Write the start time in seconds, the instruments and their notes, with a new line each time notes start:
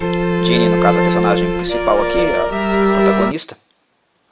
0.00 cello F3, viola F4, violin A4 C5
1.66 cello A#3, violin A#4 D5
2.49 cello G3, viola G4, violin E5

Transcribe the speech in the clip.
Jeannie, no caso, a personagem principal aqui, a protagonista,